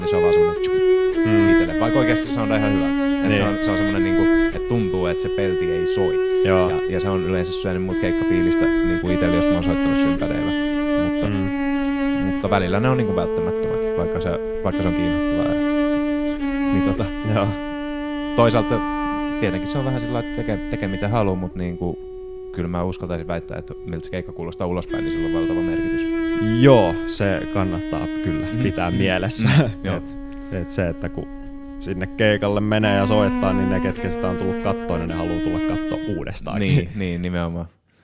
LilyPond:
\new Staff \with { instrumentName = "viola" } { \time 4/4 \tempo 4 = 53 gis'8 fis'8 e'8 dis'8 cis'4 dis'8 e'8 | fis'2. e'4 | d'8 cis'8 d'4 cis'4 a4~ | a4 d'4. cis'8 d'4~ |
d'2. fis'4~ | fis'2 e'2 | dis'2 cis'2~ | cis'4 b4 ais4 dis'4 | }